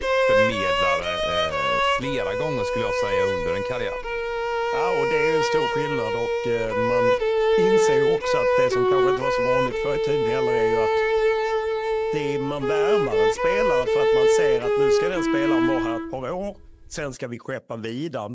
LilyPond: \new Staff \with { instrumentName = "violin" } { \time 4/4 \tempo 4 = 119 c''4 cis''4 dis''4 cis''4 | b'1 | ais'1~ | ais'4~ ais'16 b'4 a'4.~ a'16~ |
a'16 b'4 fis'4 b'4 a'8.~ | a'1~ | a'4 gis'4 a'8 b'4 a'8~ | a'4 gis'4 e'2 | }